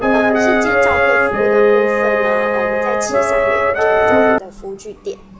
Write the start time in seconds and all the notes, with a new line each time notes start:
0.00 C4 G#4 D#5 G#5
0.34 F#5
0.64 C#4 C#5 F5
1.31 G#3 C5 D#5
3.08 C#4 C#5 E5
3.74 A4 D#5 F#5
4.09 C4